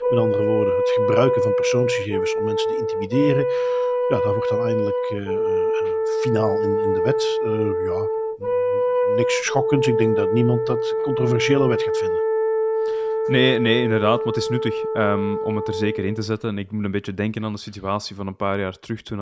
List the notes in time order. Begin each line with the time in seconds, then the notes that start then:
0.00 B4
2.10 A4
3.11 B4
5.25 A4
8.41 B4
9.46 A4